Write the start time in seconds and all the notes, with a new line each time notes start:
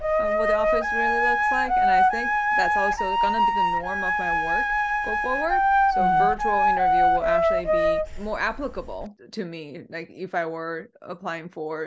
0.00 D#5
0.81 G#5
1.67 F#5
2.09 G#5
2.97 A#5
3.82 G#5
5.49 G5
5.91 F#5
6.38 G#5
6.77 F#5
7.20 E5
7.64 D#5